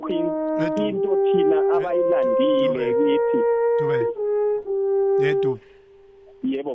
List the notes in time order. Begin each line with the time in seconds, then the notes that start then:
0.00 D#4
0.92 G4
1.87 C5
2.77 A#4
4.15 G#4
4.65 G4